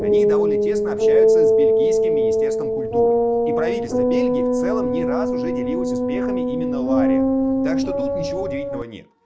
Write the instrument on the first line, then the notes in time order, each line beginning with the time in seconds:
tuba
0.00 G#3
0.97 A3
2.91 A#3
3.91 B3
6.86 C4
7.83 C#4